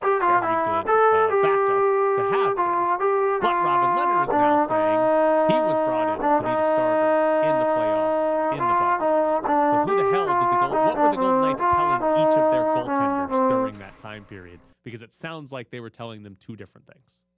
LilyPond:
\new Staff \with { instrumentName = "trombone" } { \time 4/4 \tempo 4 = 140 g'8 f'8 e'4 a'4 g'4~ | g'2 f'4 g'4 | f'2 d'4 dis'4~ | dis'2~ dis'8 d'8 dis'4~ |
dis'1 | f'4 dis'4 d'4 g'4 | f'4 dis'8 d'8 c'4 f'4 | dis'2 cis'4 c'4 | }